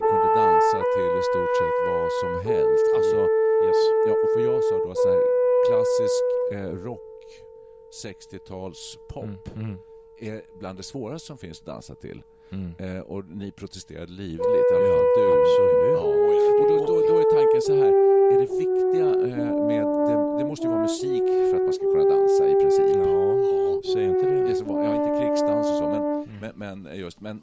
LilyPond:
\new Staff \with { instrumentName = "horn" } { \time 4/4 \tempo 4 = 73 a'4 b'2 a'4~ | a'2 b'2 | a'1~ | a'1~ |
a'4. b'2 gis'8~ | gis'8 a'4 g'4 fis'4 d'8~ | d'4 e'8 fis'4 g'4.~ | g'4 fis'4 d'2 | }